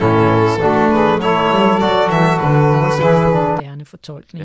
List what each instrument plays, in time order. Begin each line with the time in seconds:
0.00 double bass A2, trombone C#4, saxophone E4, violin A4
0.59 double bass A3, trombone D4, saxophone F#4
0.90 saxophone G#4, violin B4
1.21 trombone E4, saxophone A4, violin C#5
1.50 double bass G3
1.79 double bass F#3, trombone F#4, violin D5
2.09 double bass E3, violin E5
2.39 double bass D3, violin B4
2.98 double bass E3, trombone E4, saxophone G#4
3.32 trombone D4